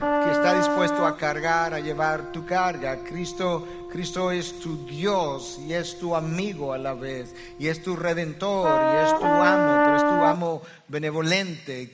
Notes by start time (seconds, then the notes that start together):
0.01 D4
1.15 F4
8.62 D#4
9.23 D4